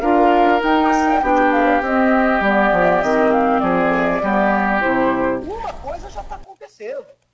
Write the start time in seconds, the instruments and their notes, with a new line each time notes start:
0.00 bassoon D4, clarinet F4, oboe A#4, flute F5
0.59 clarinet D#4, bassoon D#4, flute G5
1.22 bassoon B3, clarinet D4, oboe G4
1.52 flute F5
1.81 bassoon C4, clarinet C4, flute D#5
2.40 bassoon G3, clarinet B3, flute D5
2.72 bassoon F3
3.02 bassoon D#3, clarinet C4, flute D#5
3.31 flute F5
3.59 bassoon F3, oboe G#4, flute D5
4.22 bassoon G3, clarinet B3, oboe G4
4.80 bassoon C3, clarinet E4, flute C5